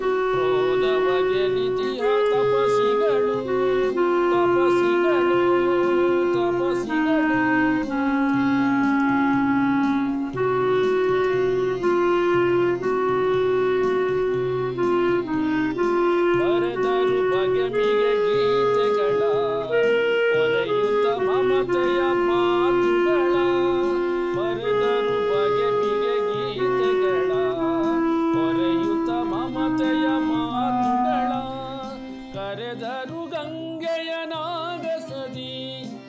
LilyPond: \new Staff \with { instrumentName = "clarinet" } { \time 4/4 \tempo 4 = 61 fis'2 gis'4. fis'8 | f'2. dis'4 | cis'2~ cis'8 fis'4. | f'4 fis'2 f'8 dis'8 |
f'4 fis'4 gis'2 | ais'4 gis'8 fis'8 f'2~ | f'4 gis'2 fis'4 | e'2 dis'4 b4 | }